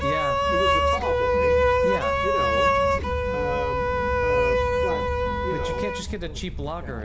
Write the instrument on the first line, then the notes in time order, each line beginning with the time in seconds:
violin
0.00 C#5
1.02 B4
2.00 C#5
3.02 B4